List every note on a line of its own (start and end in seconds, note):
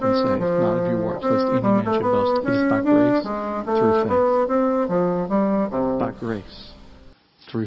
0.00 0.38 C4
0.38 1.20 F3
1.21 1.61 C4
1.62 1.82 G3
1.84 2.01 A3
2.01 2.41 B3
2.43 2.83 C#4
2.83 3.23 D4
3.23 3.64 G#3
3.65 4.06 A3
4.07 4.47 B3
4.47 4.88 C4
4.88 5.28 F3
5.28 5.69 G3
5.70 6.11 C3